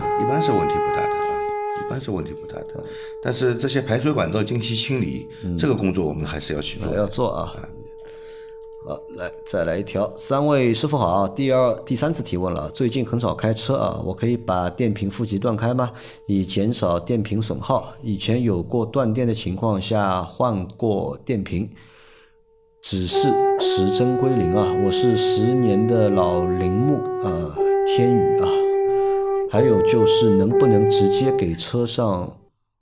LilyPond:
\new Staff \with { instrumentName = "horn" } { \time 4/4 \tempo 4 = 61 gis'2 a'2~ | a'1~ | a'1~ | a'1~ |
a'1~ | a'2.~ a'8 g'8 | fis'1 | g'2 a'4 g'4 | }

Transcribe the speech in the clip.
一般是问题不大的啊，一般是问题不大的。但是这些排水管道定期清理，这个工作我们还是要去做，要做啊。好，来再来一条，三位师傅好，第二第三次提问了。最近很少开车啊，我可以把电瓶负极断开吗？以减少电瓶损耗。以前有过断电的情况下换过电瓶，只是时针归零啊。我是十年的老铃木呃天宇啊。还有就是能不能直接给车上